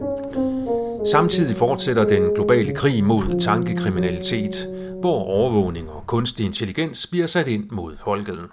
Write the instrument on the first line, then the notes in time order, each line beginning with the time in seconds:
tuba
0.00 C#4
0.34 C4
0.66 A#3
0.98 G#3
1.30 F#3
2.00 G#3
2.63 C#3
3.26 F3
3.96 F#3